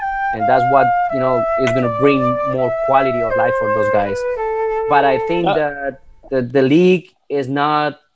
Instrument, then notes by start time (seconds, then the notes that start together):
flute
0.00 G5
0.38 F5
1.09 E5
1.82 D5
2.57 E5
3.30 C5
4.03 B4
4.36 A4